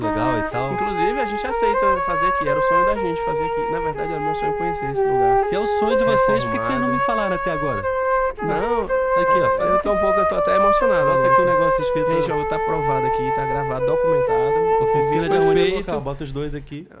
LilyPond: \new Staff \with { instrumentName = "flute" } { \time 4/4 \tempo 4 = 122 dis'4 gis'2 ais'8 c''8 | cis''4 c''4 ais'2 | gis'2 g'4 gis'4 | c''4 cis''2. |
c''4 gis'8 ais'8 c''4. d''8 | dis''4 d''4 c''2 | b'4 a'2. | b'4 a'2 g'4 | }